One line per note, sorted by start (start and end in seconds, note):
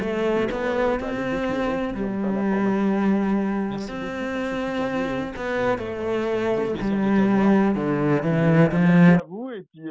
0.00 0.48 A3
0.51 0.99 B3
0.99 1.94 C4
1.94 3.88 G3
3.88 5.33 C4
5.36 5.78 B3
5.78 6.74 A3
6.80 7.75 G3
7.75 8.22 D3
8.22 8.71 E3
8.71 9.19 F3